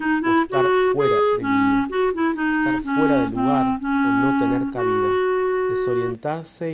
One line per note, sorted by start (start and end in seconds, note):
0.00 0.21 D#4
0.21 0.45 E4
0.49 0.96 F#4
0.96 1.40 G#4
1.40 1.87 C#4
1.89 2.13 F#4
2.14 2.34 E4
2.34 2.81 D#4
2.83 3.30 C#4
3.32 3.79 C4
3.79 4.74 C#4
4.74 6.15 F#4